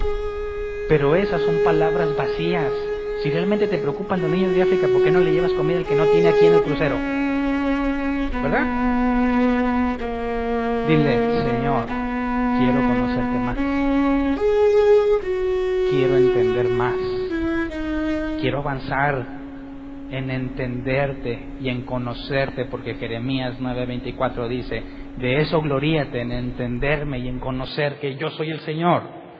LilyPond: \new Staff \with { instrumentName = "viola" } { \time 4/4 \tempo 4 = 72 gis'1~ | gis'4 fis'2 gis'4 | cis'2 b2 | ais2~ ais16 b4.~ b16~ |
b16 cis'4 gis'4 fis'4.~ fis'16~ | fis'8. e'8 dis'4 cis'4.~ cis'16~ | cis'1~ | cis'1 | }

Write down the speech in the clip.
Pero esas son palabras vacías. Si realmente te preocupan los niños de África, ¿por qué no le llevas comida al que no tiene aquí en el crucero? ¿Verdad? Dile, Señor, quiero conocerte más. Quiero entender más. Quiero avanzar en entenderte y en conocerte, porque Jeremías 9:24 dice, de eso gloríate, en entenderme y en conocer que yo soy el Señor.